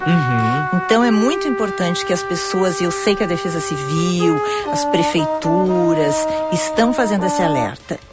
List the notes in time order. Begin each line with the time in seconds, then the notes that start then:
0.00 F#4
1.00 G4
4.19 G#4
4.65 D4
5.17 D#4
5.42 D4
5.67 D#4
7.20 D4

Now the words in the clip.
Uhum. Então é muito importante que as pessoas, e eu sei que a Defesa Civil, as prefeituras estão fazendo esse alerta.